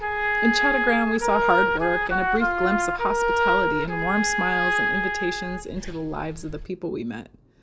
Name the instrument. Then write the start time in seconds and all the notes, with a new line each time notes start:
oboe
0.00 G#4
1.20 A#4
1.80 G#4
2.10 F#4
2.39 F4
2.98 A#4
3.88 G#4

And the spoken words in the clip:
In Chattogram, we saw hard work and a brief glimpse of hospitality and warm smiles and invitations into the lives of the people we met.